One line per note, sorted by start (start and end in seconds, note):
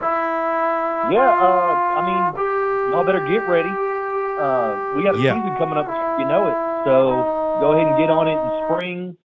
0.01 1.16 E4
1.16 2.33 F4
2.36 5.28 G4
5.28 5.87 F#4
5.87 7.05 E4
7.09 8.81 D#4